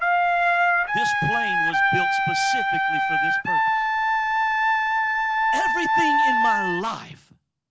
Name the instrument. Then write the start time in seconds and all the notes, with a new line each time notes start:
trumpet
0.00 F5
0.86 G#5
1.72 G5
3.44 A5